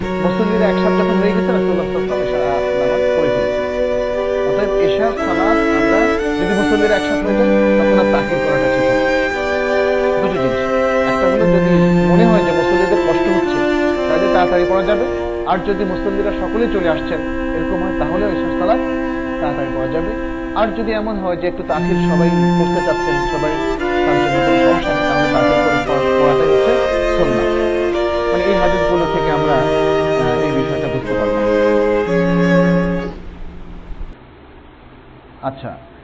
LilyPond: <<
  \new Staff \with { instrumentName = "violin" } { \time 4/4 \tempo 4 = 58 cis''2 d''2~ | d''4 e''4 fis''4 g''4~ | g''2 e''4 a''4~ | a''2 g''2~ |
g''1~ | g''4 a''2 f''4 | g''8 f''8 dis''2 d''4 | dis''2 c''4 cis''4 | }
  \new Staff \with { instrumentName = "violin" } { \time 4/4 ais'2 b'2~ | b'4 a'2 b'4 | c''4 d''4 c''2~ | c''4 d''2 c''4~ |
c''1~ | c''2. b'8 c''8 | d''4 c''2 ais'4~ | ais'2 gis'2 | }
  \new Staff \with { instrumentName = "viola" } { \time 4/4 fis'1 | g'4 e'4 d'2 | g'2. f'4~ | f'2. e'4~ |
e'1~ | e'4 f'4.~ f'16 g'16 f'8 e'8 | d'4 g'4 f'2 | g'2 dis'4 cis'4 | }
  \new Staff \with { instrumentName = "cello" } { \time 4/4 fis2 b2~ | b4 cis'4 d'4 g4 | dis'4 b4 c'4 f4 | f'8 e'8 d'8 c'8 ais4 c'4~ |
c'1~ | c'4 f4 f'8 e'8 d'8 c'8 | b4 c'8 ais8 a4 ais4 | dis2 gis4 f4 | }
>>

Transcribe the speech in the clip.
মুসল্লিরা একসাথ যখন হয়ে গেছে রাসুল্লাহ সাল্লাম এশা নামাজ পড়ে ফেলেছেন। অতএব এশার সালাত আমরা, যদি মুসল্লিরা একসাথ হয়ে যায়, তখন আর তাখির করাটা ঠিক হবে না। দুটো জিনিস। একটা হলো যদি মনে হয় যে মুসল্লিদের কষ্ট হচ্ছে, তাহলে তাড়াতাড়ি পড়া যাবে। আর যদি মুসল্লিরা সকলেই চলে আসছেন এরকম হয়, তাহলেও এশার সালাত তাড়াতাড়ি পড়া যাবে। আর যদি এমন হয় যে একটু তাখির সবাই পড়তে চাচ্ছেন, সবাই তার জন্য কোনো সমস্যা নেই, তাহলে তাখির করে পড়াটাই হচ্ছে সন্না মানে এই হাদিসগুলো থেকে আমরা এই বিষয়টা বুঝতে পারলাম। আচ্ছা